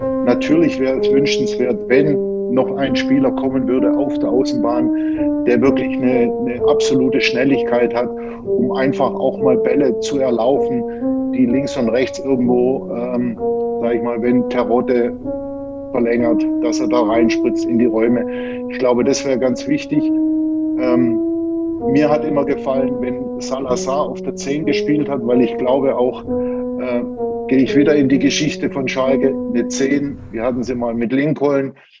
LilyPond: \new Staff \with { instrumentName = "tuba" } { \time 4/4 \tempo 4 = 64 c'4 gis4 g4 c'4 | d'4 dis'8 d'8 c'8 ais8 a4 | ais4 g4 a4~ a16 ais8 c'16~ | c'16 cis'4 fis4 ais4 b8.~ |
b16 cis'4 dis'4 e'4 b8.~ | b16 cis'4 dis'4 e'4 ais8.~ | ais16 b4 fis4 gis8. ais4 | b4 ais8 gis8 fis4 b4 | }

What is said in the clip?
Natürlich wäre es wünschenswert, wenn noch ein Spieler kommen würde auf der Außenbahn, der wirklich eine, eine absolute Schnelligkeit hat, um einfach auch mal Bälle zu erlaufen, die links und rechts irgendwo, ähm, sage ich mal, wenn Terrotte verlängert, dass er da reinspritzt in die Räume. Ich glaube, das wäre ganz wichtig. Ähm, mir hat immer gefallen, wenn Salazar auf der 10 gespielt hat, weil ich glaube auch, äh, gehe ich wieder in die Geschichte von Schalke, eine 10. Wir hatten sie mal mit Lincoln.